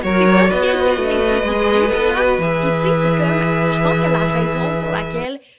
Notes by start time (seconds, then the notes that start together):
0.00 F#3 F#4 A#4 C#5
0.49 B3 B4 D#5
0.96 A3
1.42 G#3 G#4
1.92 B3 A4
2.17 F#4
2.38 E3 G#4 E5